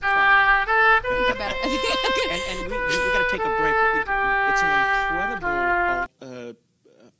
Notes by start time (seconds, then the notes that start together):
0.02 G4
0.66 A4
1.03 B4
1.34 C5
2.70 B4
3.38 A4
4.06 G4
5.41 F4